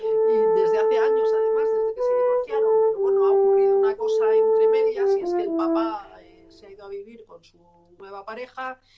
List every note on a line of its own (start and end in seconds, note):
0.00 1.96 A4
1.96 2.46 B4
2.49 2.95 A4
2.95 3.94 G4
3.98 4.95 A4
4.95 5.20 G4
5.21 5.45 F4
5.45 5.94 E4